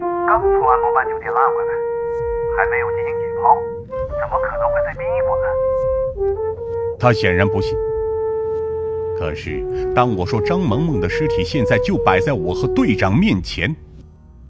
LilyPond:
\new Staff \with { instrumentName = "horn" } { \time 4/4 \tempo 4 = 146 f'4 g'8 ais'4 a'8 ais'4~ | ais'1~ | ais'4. c''8 d''8 c''8 d''4 | c''2. g'8 a'8 |
ais'4 a'2.~ | a'2. fis'4~ | fis'4 gis'4 fis'8 gis'8 ais'4 | b'4 ais'4 fis'2 | }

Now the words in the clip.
刚从安博曼酒店拉回来，他显然不信。可是，当我说张萌萌的尸体现在就摆在我和队长面前，